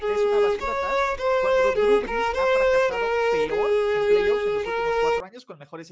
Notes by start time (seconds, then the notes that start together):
0.00 G#4
0.60 C#5
1.18 C5
1.75 G#4
2.07 A#4
2.33 C5
2.91 A#4
3.49 G#4
4.64 A#4